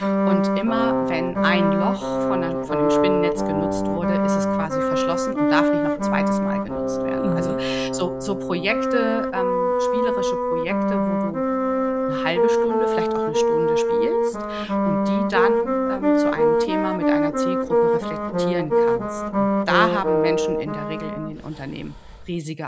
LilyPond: \new Staff \with { instrumentName = "bassoon" } { \time 4/4 \tempo 4 = 90 g4 c4 g4 c4 | d4 g,4 g4 c'4 | d'4 g4 c2~ | c4 c'4 b2 |
g4 c'4. ais8 a4 | ais4. gis8 g4 ais8 c'8 | d'8 ais8 dis'8 d'8 c'8 ais8 gis8 f8 | ais8 gis8 g8 f8 dis4 gis4 | }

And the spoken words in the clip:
Und immer, wenn ein Loch von, der, von dem Spinnennetz genutzt wurde, ist es quasi verschlossen und darf nicht noch ein zweites Mal genutzt werden. Mhm. Also so, so Projekte, ähm, spielerische Projekte, wo du eine halbe Stunde, vielleicht auch eine Stunde spielst und die dann ähm, zu einem Thema mit einer Zielgruppe reflektieren kannst. Und da haben Menschen in der Regel in den Unternehmen riesige